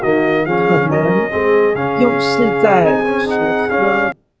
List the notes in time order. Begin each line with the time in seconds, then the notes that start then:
0.00 D#3 A#3 F#4 D#5
0.45 F3 C#4 G#4 F5
0.88 F#3 A#4 D#5
1.30 G#3 C4 G#4
1.74 C#3 C#4 F5
2.82 C4 D#4 G#5
3.04 C#4
3.25 D#4 F#5
3.69 C#4 F5